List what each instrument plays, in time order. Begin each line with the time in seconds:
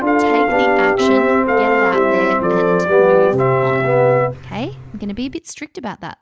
0.00 tuba D4, trombone F4, horn A4, trumpet F5
0.48 tuba B3, trombone D4, horn G4
0.97 tuba C4, trombone C4, trumpet E5
1.45 tuba A3, horn A4, trumpet F5
1.91 tuba G3, horn E4, trumpet E5
2.40 tuba F3, horn A4, trumpet D5
2.85 tuba G3, trombone B3, horn G4
3.32 tuba C3, trombone C4, trumpet E5
3.84 trombone B3